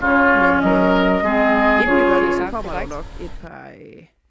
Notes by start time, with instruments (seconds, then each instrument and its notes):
0.00 bassoon C#3, clarinet C#4, oboe F4, flute C#5
0.60 bassoon F#3, oboe A#4, flute D#5
1.22 bassoon G#3, clarinet C4, oboe G#4
1.84 bassoon C#3, clarinet F4, flute C#5